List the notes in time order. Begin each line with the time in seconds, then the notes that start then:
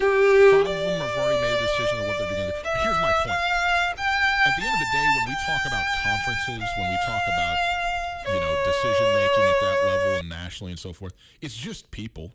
0.00 G4
0.65 D5
2.64 E5
3.27 F5
3.97 G5
4.60 A5
5.26 G5
6.60 F5
8.25 C#5